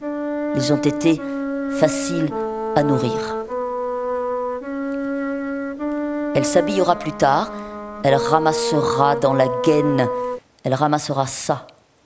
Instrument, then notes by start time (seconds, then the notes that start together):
bassoon
0.01 D4
1.15 C#4
2.29 A3
3.47 B3
4.60 C#4
5.77 D4
6.89 G#3
8.07 A#3
9.21 B3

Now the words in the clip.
Ils ont été faciles à nourrir. Elle s'habillera plus tard, elle ramassera dans la gaine, elle ramassera ça,